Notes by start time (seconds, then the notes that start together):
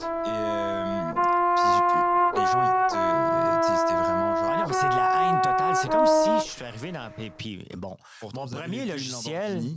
0.00 E4
1.16 F4
2.35 F#4
2.92 E4
4.69 F#4
5.87 D#4